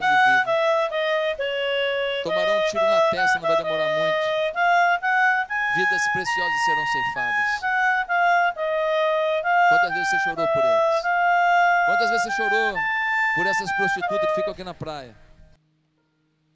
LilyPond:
\new Staff \with { instrumentName = "clarinet" } { \time 4/4 \tempo 4 = 132 fis''4 e''4 dis''4 cis''4~ | cis''4 dis''4 e''4 fis''8 e''8 | dis''2 f''4 fis''4 | gis''4.~ gis''16 ais''2 gis''16~ |
gis''8. fis''4 f''4 dis''4~ dis''16~ | dis''8. f''4 g''4 e''4~ e''16~ | e''16 f''2~ f''8. g''4 | a''2 g''8. f''16 dis''4 | }